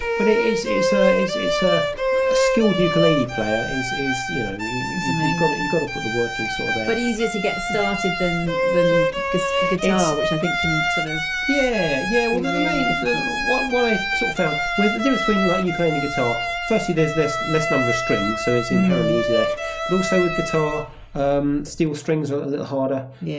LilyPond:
\new Staff \with { instrumentName = "violin" } { \time 4/4 \tempo 4 = 92 ais'4 c''4 d''4 c''4 | d''4 g''2 a''4~ | a''4 g''2 f''4~ | f''4 c''4 cis''4 dis''4 |
f''4 fis''4 gis''4 f''4 | gis''4 g''4 f''4 e''4 | f''2 e''2~ | e''4 d''4 e''2 | }